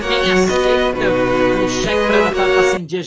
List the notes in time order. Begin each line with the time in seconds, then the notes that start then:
0.00 A#3 F#4 C#5 F#5
0.25 F#3
0.47 B3 B4 D#5
0.93 B2 D#4 F#4 B4
1.85 G#3 G#4 B4 D#5
2.10 E5
2.29 A#3 F#4 C#5 F#5